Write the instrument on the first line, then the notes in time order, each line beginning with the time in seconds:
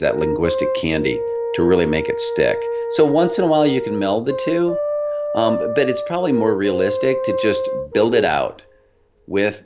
horn
0.00 A#4
0.42 C5
0.89 A#4
4.27 C5
4.67 D5
6.19 A#4
6.63 C5
7.91 A#4
8.09 G#4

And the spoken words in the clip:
that linguistic candy to really make it stick. So once in a while you can meld the two, um, but it's probably more realistic to just build it out with